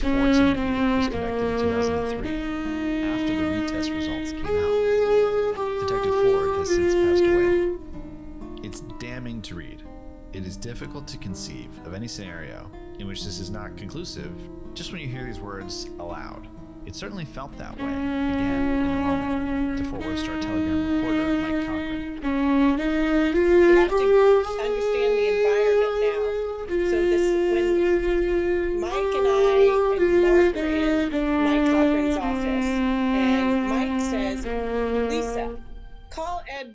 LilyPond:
\new Staff \with { instrumentName = "viola" } { \time 4/4 \tempo 4 = 54 cis'8 c'8 ais4 dis'2 | gis'4 g'4 f'4 dis'4~ | dis'1~ | dis'1 |
cis'2 dis'2 | cis'8 dis'8 f'8 g'8 gis'2 | f'2 g'4 f'8 dis'8 | d'4 c'2 ais4 | }